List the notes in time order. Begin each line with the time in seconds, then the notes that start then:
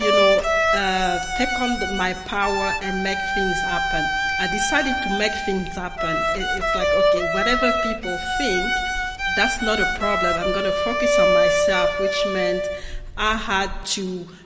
0.00 D5
0.43 E5
0.79 F#5
2.41 A5
2.81 G5
5.97 E5
6.39 F#5
6.61 E5
6.79 D5
7.19 E5
8.02 F#5
9.18 G5
9.58 F#5
10.00 E5
10.41 D5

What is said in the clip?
you know, uh, take on the, my power and make things happen. I decided to make things happen. It, it's like, okay, whatever people think, that's not a problem. I'm going to focus on myself, which meant I had to